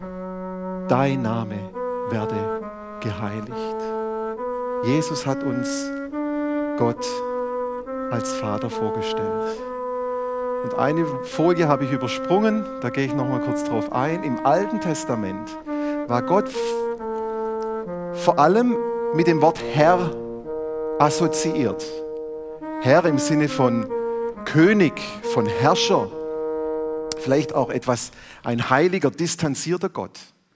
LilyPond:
\new Staff \with { instrumentName = "bassoon" } { \time 4/4 \tempo 4 = 69 fis2 b8 a8 gis4 | a4 b4 cis'4 d'4 | b4 c'4 a4 b4~ | b4 c'2 d'4 |
dis'2 d'8 c'8 ais8 a8~ | a8 f4 ais4 ais,4 dis8~ | dis2 dis'8 d'8 c'8 ais8 | gis4 ais4 dis2 | }